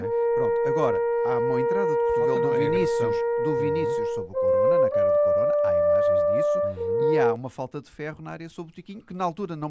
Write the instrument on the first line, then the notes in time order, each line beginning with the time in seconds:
horn
0.00 A#4
4.33 C5
4.91 D5
6.77 A#4